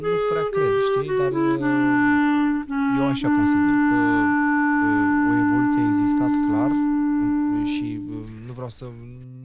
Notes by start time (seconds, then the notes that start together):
0.00 G#4
0.51 G4
1.05 F#4
1.31 E4
1.58 D4
2.65 C#4
3.18 D4